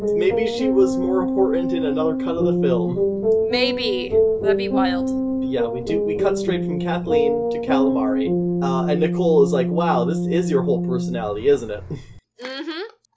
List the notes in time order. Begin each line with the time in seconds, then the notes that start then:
0.00 G#3
0.30 A#3
0.58 C4
2.38 F3
2.95 G3
3.22 A3
3.50 B3
4.10 A3
4.41 G3
4.70 C4
5.56 A#3
5.87 G#3
6.18 G3
6.46 F3
7.08 A#3
7.67 C4
8.25 F3